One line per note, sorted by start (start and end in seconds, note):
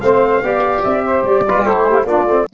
0.00 0.42 A3
0.00 0.43 C4
0.00 0.43 C5
0.00 0.82 F5
0.42 0.83 B3
0.42 1.46 G4
0.42 1.04 D5
0.82 1.23 C4
0.82 1.23 E5
1.04 1.45 C5
1.23 1.64 G3
1.23 1.64 D5
1.47 1.66 F4
1.47 1.64 B4
1.64 2.04 A3
1.64 2.07 E4
1.64 1.85 A4
1.64 2.05 C5
1.86 2.04 G4
2.04 2.25 A#3
2.04 2.28 D4
2.04 2.45 F4
2.04 2.46 D5
2.25 2.45 A3
2.25 2.46 C4